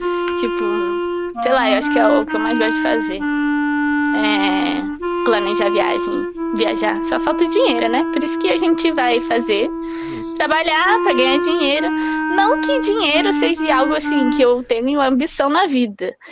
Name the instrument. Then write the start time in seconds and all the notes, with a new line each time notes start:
clarinet
0.00 F4
1.35 A#3
1.58 C4
1.80 D4
2.25 D#4
3.17 D4
4.99 F4
6.32 E4
10.83 F4
11.71 D#4
13.09 D4
13.53 D#4
14.00 D4